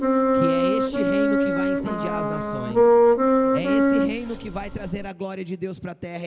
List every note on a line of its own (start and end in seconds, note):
0.00 0.90 C4
0.91 1.81 C#4
1.85 2.74 G#3
2.74 3.16 A#3
3.16 3.61 C4
3.63 4.08 C#4